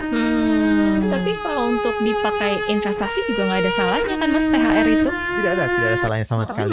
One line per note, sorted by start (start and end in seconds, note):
0.00 1.02 D#4
1.02 3.02 G#4
3.02 4.04 A#4
4.06 5.06 D#4
5.06 6.07 F4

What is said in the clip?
Hmm. Tapi kalau untuk dipakai investasi juga nggak ada salahnya kan Mas THR itu? Tidak ada, tidak ada salahnya sama Tapi sekali.